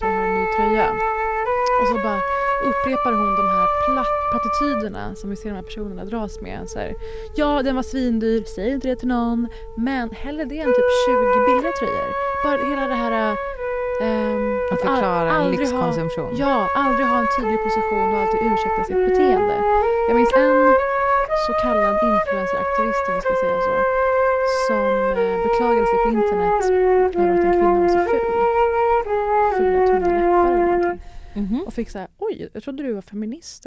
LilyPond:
\new Staff \with { instrumentName = "flute" } { \time 4/4 \tempo 4 = 62 a'4. b'8 cis''4 d''4~ | d''4 a'2.~ | a'2. b'4 | cis''2 b'2~ |
b'4 cis''4 a'4. fis'8 | gis'8 ais'8 c''8 cis''8 dis''4 cis''4 | c''2 ais'4 gis'8 fis'8 | f'4 ais'4 gis'8 fis'8 f'4 | }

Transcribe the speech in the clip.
hon har en ny tröja. Och så bara upprepar hon de här platt, plattityderna som vi ser de här personerna dras med. Så här, ja, den var svindyr, säg inte det till någon. Men hellre det än typ 20 billiga tröjor. Bara hela det här... ehm, Att förklara aldrig lyxkonsumtion. Ha, ja, aldrig ha en tydlig position och alltid ursäkta sitt beteende. Jag minns en så kallad influenceraktivist, om vi ska säga så, som eh, beklagade sig på internet över att en kvinna var så ful. Fula tunna läppar eller någonting. Mhm. Och fick så här, oj, jag trodde du var feminist.